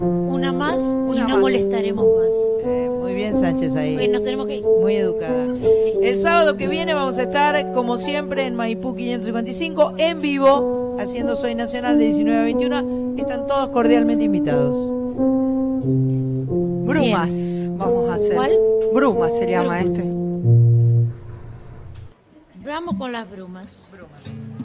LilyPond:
\new Staff \with { instrumentName = "tuba" } { \time 4/4 \tempo 4 = 91 f4 c'4 g4 a4 | b4 c'4 gis4 a4 | b8 a8 g4 fis2~ | fis1 |
b4 cis'4 d'4 b4 | cis'4 d'4 b4 c'4 | c4 f2 ais8 gis8 | a4 ais4 f4 ais,4 | }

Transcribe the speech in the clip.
Una más Una y no más. molestaremos más. Eh, muy bien, Sánchez ahí. Porque nos tenemos que ir. Muy educada. Sí. El sábado que viene vamos a estar, como siempre, en Maipú 555, en vivo, haciendo Soy Nacional de 19 a 21. Están todos cordialmente invitados. Brumas vamos a hacer. ¿Cuál? Brumas se llama Brumas. este. Vamos con las brumas.